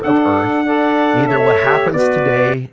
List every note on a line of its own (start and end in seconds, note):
0.00 1.29 D4
0.00 0.65 D4
0.00 0.63 A4
0.00 1.26 F#5
0.65 1.60 A4
0.65 1.27 D5
1.26 1.92 A3
1.26 1.90 C#5
1.26 1.90 E5
1.61 1.92 G4
1.92 2.54 B3
1.92 2.54 F#4
1.92 2.54 B4
1.92 2.54 D5